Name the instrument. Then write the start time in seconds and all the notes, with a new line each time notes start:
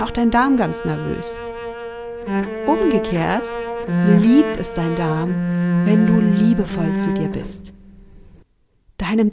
cello
0.00 A#3
2.26 G3
2.44 A3
3.17 A#3
3.87 F3
4.24 A3
4.57 A#3
5.27 F3
6.68 G3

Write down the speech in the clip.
auch dein Darm ganz nervös. Umgekehrt liebt es dein Darm, wenn du liebevoll zu dir bist. Deinem